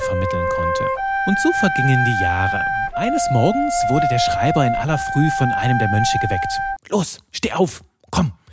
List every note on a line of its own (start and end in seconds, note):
0.00 0.96 C5
0.96 2.89 G5
2.92 4.86 F5
4.86 6.77 G5